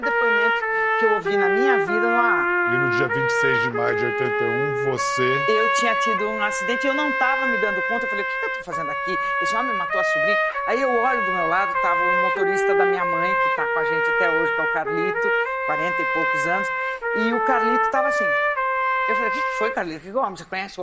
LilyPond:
\new Staff \with { instrumentName = "trumpet" } { \time 4/4 \tempo 4 = 97 ais'4 a'4 g'4 f'4~ | f'4 ais'4 gis'2 | cis''2 c''2~ | c''2 cis''2 |
dis''4 cis''2 c''4 | g'4 c''4 ais'2 | gis'8 ais'8 c''2~ c''8 ais'8 | a'4 d''4 c''2 | }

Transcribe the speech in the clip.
depoimento que eu ouvi na minha vida no AA. E no dia 26 de maio de 81, você. Eu tinha tido um acidente e eu não estava me dando conta. Eu falei, o que, que eu estou fazendo aqui? Esse homem matou a sobrinha. Aí eu olho do meu lado, estava o motorista da minha mãe, que está com a gente até hoje, que é o Carlito, 40 e poucos anos. E o Carlito estava assim. Eu falei, o que foi, Carlito? Que homem? Você conhece o